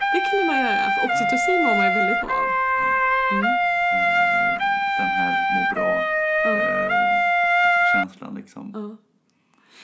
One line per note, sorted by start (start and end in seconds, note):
0.00 1.08 G5
1.08 2.23 F5
2.28 3.42 C5
3.42 4.57 F5
4.59 5.74 G5
5.75 6.89 D#5
6.89 8.03 F5